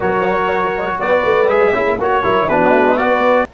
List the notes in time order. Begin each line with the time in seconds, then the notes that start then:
0.00 F#3 F#4 A#4 C#5
0.99 B3 B4 D5
1.24 A3
1.48 G#3 G#4 E5
1.72 C#4 E4 G#4
1.98 A#3 F#4 C#5
2.23 F#3 E4 A#4
2.48 B3 D4 F#4 B4
2.97 F#4 B4 D5